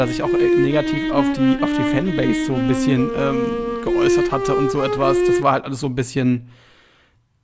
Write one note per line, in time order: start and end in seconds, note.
0.00 0.23 D#4
0.24 0.69 F4
0.69 1.13 D#4
1.13 1.35 C#4
1.35 1.58 C4
1.58 2.04 D4
2.06 2.51 D#4
2.51 2.96 C4
2.96 3.86 A#3
3.86 4.30 F4
4.30 4.75 G4
4.77 5.00 G#4
5.01 5.43 F4